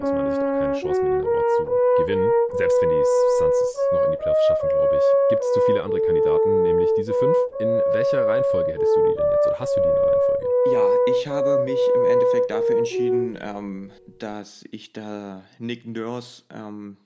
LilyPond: \new Staff \with { instrumentName = "horn" } { \time 4/4 \tempo 4 = 144 cis'2 fis'4 ais'4 | b'4 ais'4 b'2~ | b'4 cis''4 dis''4 cis''4~ | cis''4 b'4 a'2~ |
a'4 b'4 cis''2~ | cis''4 a'4 d''4 cis''4~ | cis''4 b'2 cis''4 | b'2 ais'4 fis'4 | }